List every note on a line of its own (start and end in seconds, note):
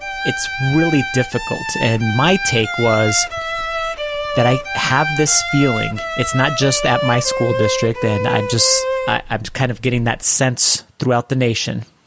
0.00 1.31 G5
1.31 1.97 A5
2.00 2.62 G5
2.62 3.28 F5
3.30 3.96 E5
3.97 4.63 D5
4.65 5.26 G5
5.26 5.92 F5
5.96 6.60 E5
6.60 7.23 D5
7.23 7.89 C5
7.94 8.56 B4
8.56 9.22 C5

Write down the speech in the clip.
it's really difficult. And my take was that I have this feeling. It's not just at my school district, and I'm just I, I'm kind of getting that sense throughout the nation,